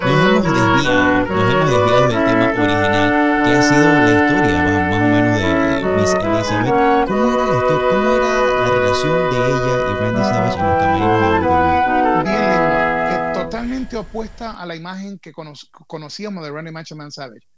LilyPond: <<
  \new Staff \with { instrumentName = "flute" } { \time 4/4 \tempo 4 = 142 cis''8 b'8 cis''4 b'4 cis''4 | d''4 e''4 fis''2~ | fis''1~ | fis''8. e''4 dis''4 e''8 gis''8 fis''16~ |
fis''8. dis''2.~ dis''16~ | dis''1 | e''4 g''4 fis''8 g''16 a''16 fis''4~ | fis''4 e''2. | }
  \new Staff \with { instrumentName = "oboe" } { \time 4/4 b'4 ais'4 fis'4 ais'4 | b'4 a'2.~ | a'1~ | a'2~ a'8. b'4 cis''16~ |
cis''8. b'2.~ b'16~ | b'1~ | b'2 c''4 b'4~ | b'8 a'8 gis'2. | }
  \new Staff \with { instrumentName = "clarinet" } { \time 4/4 fis'4 e'4 d'4 fis'4~ | fis'4 e'4 d'2~ | d'1~ | d'8. e'4 fis'4 e'8 dis'8 cis'16~ |
cis'8. fis'2.~ fis'16~ | fis'1 | b4 e'2. | dis'4 b2. | }
  \new Staff \with { instrumentName = "bassoon" } { \time 4/4 fis2 b,4 fis4 | b4 cis'4 d'2 | d2.~ d8. d'16~ | d'8. cis'4 fis4 gis4 ais16~ |
ais8. b2.~ b16~ | b1 | g8 fis8 e4 a4 b4 | b,4 e2. | }
>>